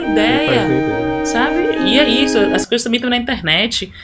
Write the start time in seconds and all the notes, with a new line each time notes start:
0.00 D#4 A#4 G5
0.89 C#4
1.75 C4 G#4 G#5